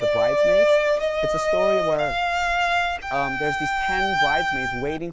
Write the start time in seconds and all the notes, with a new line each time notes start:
0.00 D5
1.00 D#5
1.98 F5
3.01 G5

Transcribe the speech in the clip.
the bridesmaids. It's a story where um, there's these 10 bridesmaids waiting